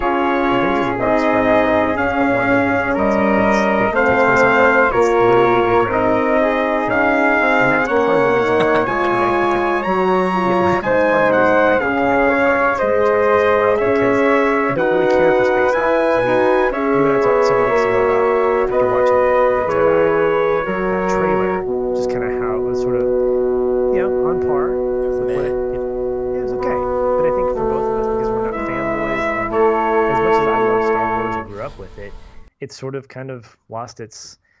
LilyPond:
<<
  \new Staff \with { instrumentName = "trumpet" } { \time 4/4 \tempo 4 = 61 cis''4 dis''4 f''4 dis''4 | f''4 cis''4 dis''4 f''4 | fis''4 gis''4 ais''4 gis''8 fis''8 | f''4 dis''4 e''4 fis''4 |
gis''4 e''2 dis''4 | cis''2 dis''2~ | dis''1~ | dis''4 e''4 cis''2 | }
  \new Staff \with { instrumentName = "flute" } { \time 4/4 gis'2. ais'4 | c''4 ais'4. gis'4. | cis''2. c''4 | gis'8 cis''8 c''4 cis''4 b'4~ |
b'4 cis''2 b'4~ | b'4 ais'4 b'2~ | b'1~ | b'2 a'2 | }
  \new Staff \with { instrumentName = "horn" } { \time 4/4 f'4 dis'4 cis'2 | c'4 f'4 dis'2 | cis'8 dis'8 f'4 fis'8 f'8 dis'4 | cis'4 gis'2 fis'4 |
e'8 fis'8 gis'4 fis'2 | gis'4 fis'2.~ | fis'1~ | fis'4 e'2. | }
  \new Staff \with { instrumentName = "bassoon" } { \time 4/4 cis'4 c'4 cis'4 g4 | a4 ais4 c'4 cis'8 c'8 | ais4 gis4 fis4 gis4 | cis4 gis4 cis'4 dis'4 |
e'8 dis'8 cis'8 b8 ais4 b4 | e4 fis4 b,2~ | b,2. b4 | a4 gis4 a2 | }
>>